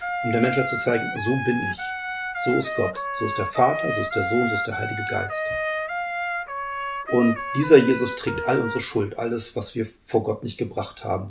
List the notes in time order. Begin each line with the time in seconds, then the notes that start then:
0.00 F5
0.86 F#5
1.16 G#5
1.77 F#5
2.34 F5
2.64 D#5
2.94 C#5
3.54 D#5
4.10 F5
4.71 F#5
5.29 D#5
5.87 F5
6.47 C#5
7.06 D#5
7.35 C#5
7.62 B4
8.26 A#4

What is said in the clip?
um der Menschheit zu zeigen, so bin ich. So ist Gott. So ist der Vater, so ist der Sohn, so ist der Heilige Geist. Und dieser Jesus trägt all unsere Schuld, alles, was wir vor Gott nicht gebracht haben,